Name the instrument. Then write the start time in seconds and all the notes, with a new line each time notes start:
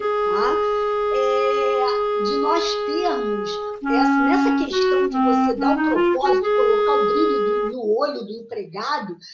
clarinet
0.00 G#4
3.81 C#4
4.69 F#4
5.09 C4
5.57 C#4
5.75 D#4
5.94 F4
6.22 F#4
6.41 G#4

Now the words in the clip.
tá? É, de nós termos essa, nessa questão de você dar o propósito, colocar o brilho do, no olho do empregado,